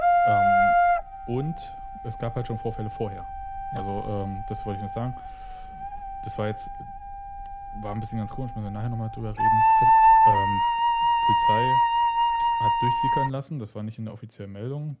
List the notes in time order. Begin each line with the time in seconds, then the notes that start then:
0.00 F5
0.97 G5
9.37 A5
10.33 A#5